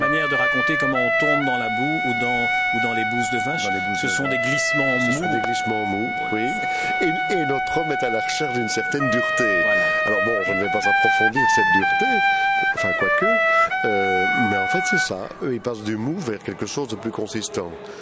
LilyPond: \new Staff \with { instrumentName = "trumpet" } { \time 4/4 \tempo 4 = 127 d''2 e''4 fis''4~ | fis''1~ | fis''4 e''2 fis''4~ | fis''1~ |
fis''2. dis''4~ | dis''2 e''8 fis''8 g''4 | a''4 g''2 e''8 d''8 | e''4 fis''2. | }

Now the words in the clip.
manières de raconter comment on tombe dans la boue ou dans, ou dans les bouses de vache. Bouses ce de sont vache. des glissements mous. Ce sont des glissements mous, oui. Et, et, notre homme est à la recherche d'une certaine dureté. Voilà. Alors bon, je ne vais pas approfondir cette dureté, enfin quoique, euh, mais en fait c'est ça. Eux, ils passent du mou vers quelque chose de plus consistant